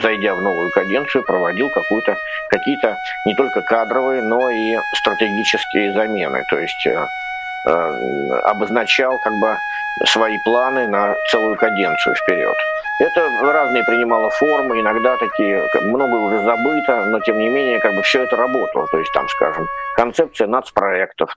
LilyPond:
\new Staff \with { instrumentName = "trumpet" } { \time 4/4 \tempo 4 = 96 cis''2 dis''2 | fis''2. gis''4~ | gis''4 fis''2.~ | fis''2~ fis''8 gis''4.~ |
gis''4. dis''4 f''4 dis''8~ | dis''8 gis''4 f''4 dis''4 cis''8~ | cis''8 dis''4 f''2 dis''8~ | dis''2 cis''2 | }